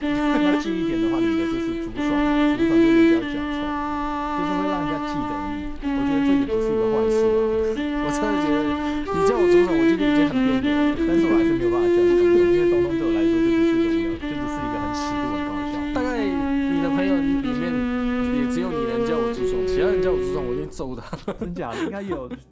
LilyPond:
\new Staff \with { instrumentName = "viola" } { \time 4/4 \tempo 4 = 93 d'4 e'2 d'4 | e'4 d'2.~ | d'4 cis'4 a2 | d'2 g'8 f'8 e'8 d'8 |
c'8 d'8 e'4 f'2 | e'2 d'2~ | d'4 cis'2 b4~ | b4 ais4 fis2 | }